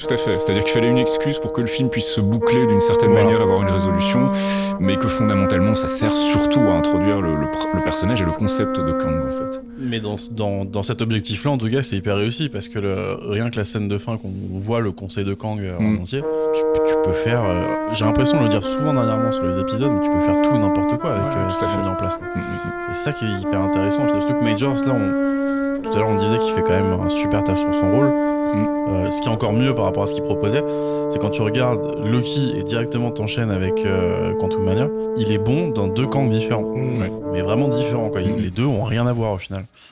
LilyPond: \new Staff \with { instrumentName = "bassoon" } { \time 4/4 \tempo 4 = 50 dis2 ais4 g4 | c'4 d'4 dis'4 c'4 | ais1~ | ais4. dis4 dis'8 d'8 c'8~ |
c'8 d'4 e'4 f'4 d'8~ | d'8 cis'4 a4 d'4.~ | d'8 d2.~ d8 | a2 a,4 d4 | }